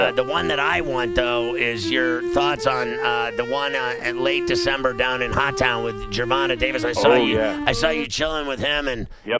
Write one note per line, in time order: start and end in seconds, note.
0.00 0.73 G4
0.74 1.82 F4
1.82 2.19 E4
2.19 2.55 F4
2.56 3.27 A4
3.27 4.00 A#4
4.05 4.74 F4
4.74 6.20 G4
6.23 6.56 F4
6.56 6.92 D#4
6.97 7.69 D4
7.69 8.06 A#3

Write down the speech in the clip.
Uh, the one that I want, though, is your thoughts on uh, the one uh, at late December down in Hot Town with Gervonta Davis. I saw oh, you. Yeah. I saw you chilling with him and yep.